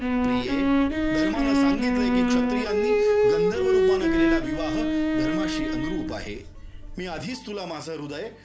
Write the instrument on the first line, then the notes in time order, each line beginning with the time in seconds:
viola
0.00 B3
0.47 C#4
0.90 D#4
1.35 C#4
1.78 B3
2.65 G#4
3.55 F#4
4.01 E4
4.42 D#4